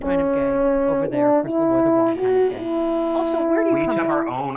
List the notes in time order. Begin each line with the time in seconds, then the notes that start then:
0.01 C#4
1.11 D4
1.44 E4
2.16 F#4
2.56 E4